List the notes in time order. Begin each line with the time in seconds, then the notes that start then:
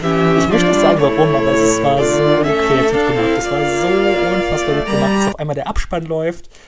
0.00 E3 C#4 G4 E5
0.49 F3 D4 F4 D5
0.73 G3
0.97 A3 E4 C#5
1.48 A2
1.97 D3 F4 D5
2.39 C#4 A4 E5
2.46 A3
2.91 D4 F5
3.15 C4 E4
3.40 A#3 F4 D5
4.64 A3
4.86 G3 A#3 A#5
5.10 G4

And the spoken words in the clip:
ich möchte nicht sagen warum, aber es ist, war so kreativ gemacht. Es war so unfassbar gut gemacht, dass auf einmal der Abspann läuft